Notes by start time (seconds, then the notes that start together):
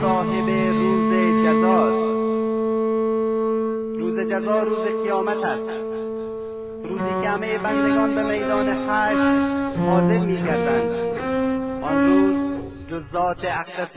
0.00 A3
6.97 F#3
7.66 C#4
8.36 C4
9.05 C#4
9.75 F3
10.47 A#3
11.18 C4
11.85 C#4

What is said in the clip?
صاحب روز جزاست. روز جزا روز قیامت است. روزی که همه بندگان به میدان حشر حاضر میگردند. آن روز جز ذات اقدس